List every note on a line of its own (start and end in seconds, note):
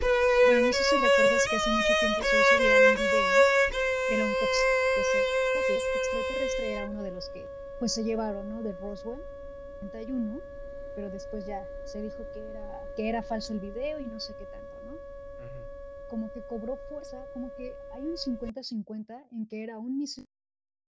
0.01 0.72 B4
0.72 1.46 C#5
1.46 2.20 D#5
2.22 2.58 C#5
2.58 2.95 C5
2.96 3.70 C#5
3.72 6.87 C5
6.87 18.49 C#5